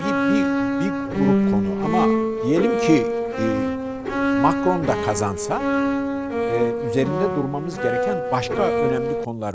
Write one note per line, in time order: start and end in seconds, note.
0.00 1.11 C#4
1.12 1.84 G3
1.84 2.58 A3
2.60 3.32 A#3
3.32 4.06 C4
4.09 4.83 C#4
4.85 5.56 G#3
5.56 6.30 C#4
6.30 7.04 A#3
7.04 7.76 F#3
7.76 8.51 B3
8.53 9.25 A#3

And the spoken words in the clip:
bir bir bir grup konu ama diyelim ki e, Macron da kazansa e, üzerinde durmamız gereken başka önemli konular